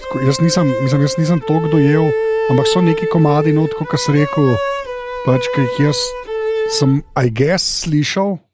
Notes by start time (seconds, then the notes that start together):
0.00 C5
1.40 A4
3.83 B4
4.15 C#5
4.85 B4
6.26 A4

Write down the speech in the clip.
jaz nisem, mislim, jaz nisem to dojel, ampak so neki komadi, no, kot si rekel, pač, ki jih jaz sem, I guess, slišal,